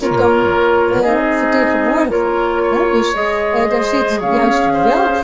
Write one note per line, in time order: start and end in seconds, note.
0.00 1.05 A#3
0.00 1.04 F4
0.00 1.02 A#4
0.00 1.01 C#5
1.01 2.08 C4
1.01 2.09 D#4
1.01 2.07 G#4
1.01 2.07 D#5
2.08 3.14 A#3
2.08 3.14 F4
2.08 2.62 A#4
2.08 3.14 C#5
2.62 3.68 C#5
3.14 4.20 G#3
3.14 5.23 G#4
3.14 4.20 D#5
3.69 4.20 C5
4.20 5.23 C#4
4.20 4.72 C#5
4.20 5.23 F5
4.73 5.23 C5